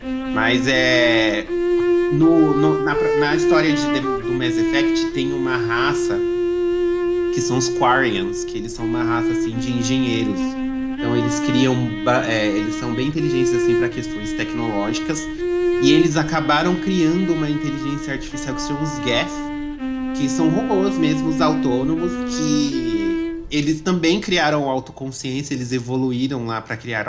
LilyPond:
\new Staff \with { instrumentName = "viola" } { \time 4/4 \tempo 4 = 82 c'4 e'4 f'4 g'4 | a'8 f'8 d'8 g'16 f'16 e'4 f'4~ | f'1 | e'4 c'2 d'4 |
dis'2 f'4 dis'4~ | dis'4 f'4 dis'2~ | dis'4 d'2 c'4~ | c'2 b4 e'4 | }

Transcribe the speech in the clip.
Mas é. No, no- na, na história de, do Mass Effect tem uma raça que são os Quarians, que eles são uma raça assim de engenheiros. Então eles criam. é, eles são bem inteligentes assim para questões tecnológicas. E eles acabaram criando uma inteligência artificial que chama os Geth, que são robôs mesmos autônomos que eles também criaram autoconsciência, eles evoluíram lá para criar